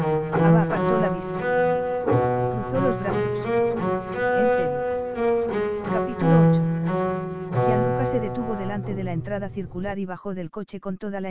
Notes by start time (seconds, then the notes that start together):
0.00 D#3
0.37 E3
0.74 F#3
1.39 B3
2.10 B2
2.75 F#3
3.12 G#3
3.44 A#3
3.79 F#3
4.14 B3
5.15 A#3
5.51 G#3
5.87 F#3
6.21 E3
6.87 F#3
7.54 B2